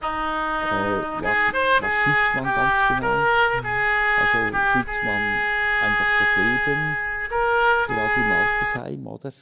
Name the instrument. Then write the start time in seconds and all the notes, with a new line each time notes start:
oboe
0.01 D#4
1.23 G#4
1.53 C5
1.81 G#4
2.43 G4
3.01 A#4
3.63 G#4
4.52 G4
4.87 G#4
7.30 A#4
7.88 G#4